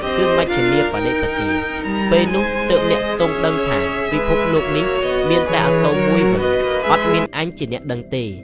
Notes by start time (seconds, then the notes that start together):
0.00 C4 G4 C5 D#5
0.45 D4 F4 A#4 F5
0.93 D#4 G5
1.83 G3 A#5
2.26 G#3 C5 G#5
2.72 G#4 D#5
3.18 C#4 C#5 E5
4.10 G#3 B4
4.55 A#3 F#4 C#5
5.02 B3 D#5
5.24 B4
5.45 E3 G#4 C#5
5.91 F#3 F#4 A#4
6.36 B3 B4 D#5
6.62 A#3
6.82 G#3 G#4 E5